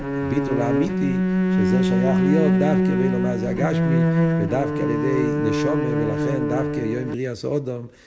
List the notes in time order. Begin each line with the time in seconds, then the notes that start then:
0.00 C#3
0.87 F#3
3.59 E3
4.48 D3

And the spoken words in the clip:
הביטול האמיתי, שזה שייך להיות דווקא באילומה זה הגשמי, ודווקא על ידי נשומה, ולכן דווקא יום בריאה סאודום,